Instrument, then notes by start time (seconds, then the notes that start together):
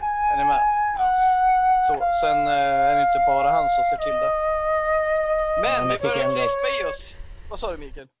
flute
0.00 G#5
0.96 F#5
1.99 F5
3.97 D#5
5.99 C#5